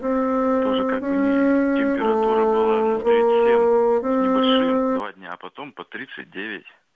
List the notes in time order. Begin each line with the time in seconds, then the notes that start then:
0.00 C4
1.00 C#4
1.99 A3
3.03 A#3
4.01 C4